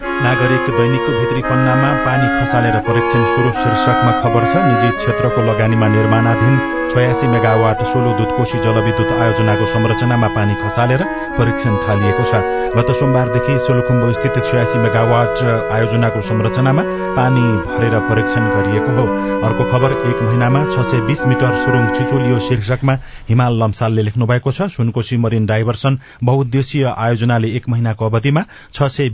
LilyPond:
<<
  \new Staff \with { instrumentName = "flute" } { \time 4/4 \tempo 4 = 85 cis''2 dis''4 f''8 fis''8 | gis''4 fis''4 f''4 dis''4 | cis''2 fis''2 | gis''1~ |
gis''4 fis''4 dis''2 | e''2. cis''4~ | cis''4 b'2. | cis''2 b'2 | }
  \new Staff \with { instrumentName = "oboe" } { \time 4/4 gis'4 ais'4 gis'2 | cis''4 dis''4 cis''4. c''8 | gis'2 cis''4 b'4~ | b'1 |
cis''2 b'2~ | b'1 | ais'4 fis'2 b'4~ | b'4 ais'4 fis'2 | }
  \new Staff \with { instrumentName = "clarinet" } { \time 4/4 f'2 dis'4 cis'8 dis'8 | f'4 dis'4 f'8 fis'8 gis'4 | e'2. dis'4 | e'1~ |
e'4 fis'2. | gis'2. fis'4~ | fis'8 e'8 d'2. | g'4 fis'8 e'8 d'2 | }
  \new Staff \with { instrumentName = "bassoon" } { \time 4/4 cis'8 c'8 ais4 c'4 cis'4 | ais4 c'4 cis'4 gis4 | cis'4. b8 ais4 b4 | e2. e'8 dis'8 |
cis'8 b8 ais4 b2 | e2. fis4~ | fis4 b,4 b8 a8 g8 fis8 | e4 fis4 b,2 | }
>>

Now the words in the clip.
नागरिक दैनिकको भित्री पन्नामा पानी खसालेर परीक्षण शुरू शीर्षकमा खबर छ निजी क्षेत्रको लगानीमा निर्माणाधीन छयासी मेगावाट सोलो दुधकोशी जलविद्युत आयोजनाको संरचनामा पानी खसालेर परीक्षण थालिएको छ। गत सोमबारदेखि सोलुखुम्बु स्थित छयासी मेगावाट आयोजनाको संरचनामा पानी भरेर परीक्षण गरिएको हो। अर्को खबर एक महिनामा छ सय बीस मिटर सुरुङ छिचोलियो शीर्षकमा हिमाल लम्सालले लेख्नु भएको छ सुनकोशी मरिन डाइभर्सन बहुद्देशीय आयोजनाले एक महिनाको अवधिमा छ सय